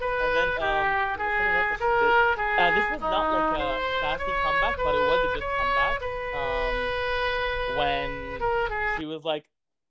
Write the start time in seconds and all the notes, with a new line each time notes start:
0.00 B4
0.60 G4
1.18 G#4
1.80 A#4
2.36 G#4
3.01 D#4
3.58 C5
4.18 C#5
4.77 B4
5.39 C#5
6.01 B4
8.40 A#4
8.69 G#4